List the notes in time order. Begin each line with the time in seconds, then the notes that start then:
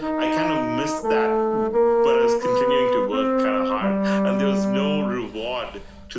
0.00 D#4
1.02 A3
1.72 A#3
2.40 B3
3.10 C4
3.80 G3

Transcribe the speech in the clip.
I kind of missed that. But I was continuing to work kind of hard, and there was no reward to